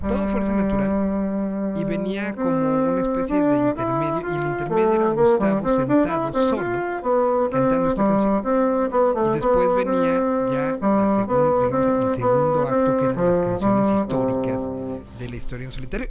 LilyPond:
\new Staff \with { instrumentName = "bassoon" } { \time 4/4 \tempo 4 = 128 g1~ | g4 c'2 d'4 | e'4 f'4 a4 ais8 g8 | c'8 d'8 e'8 c'8 f'4 b4 |
c'4 g4 c'4 b8 a8 | b4 c'2 g4 | b4 c'4 b4 c'4 | f4 g4 c2 | }